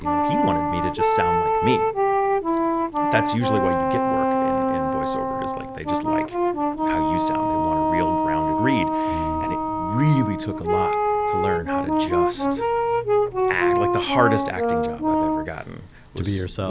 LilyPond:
\new Staff \with { instrumentName = "saxophone" } { \time 4/4 \tempo 4 = 124 d'2 a'2 | g'4 e'4 d'4 c'4~ | c'1 | d'8 dis'8 f'8 d'8 dis'2~ |
dis'1~ | dis'2 gis'2 | cis'8 dis'8 f'8 cis'8 ais'4 gis'8 fis'8 | f'4 cis'4 ais4 dis'4 | }